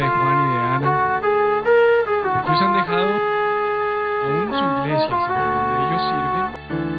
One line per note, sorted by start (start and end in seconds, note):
0.00 0.82 F4
0.83 1.22 F#4
1.22 1.63 G#4
1.64 2.05 A#4
2.06 2.24 G#4
2.24 2.44 F#4
2.45 2.86 F4
2.87 4.49 G#4
4.49 4.88 C#4
4.88 5.09 D#4
5.10 5.29 F4
5.29 6.51 F#4